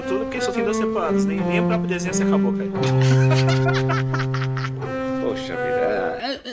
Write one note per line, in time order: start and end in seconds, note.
0.00 0.34 C4
0.36 0.53 B3
0.53 0.68 A#3
0.68 1.02 A3
1.05 1.38 G3
1.38 2.07 F3
2.09 2.76 G3
2.76 4.83 C3
4.85 5.52 C4
5.52 6.20 B3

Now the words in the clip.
tudo porque só tem duas temporadas. Nem, nem o próprio desenho se acabou, cara. Poxa vida. É,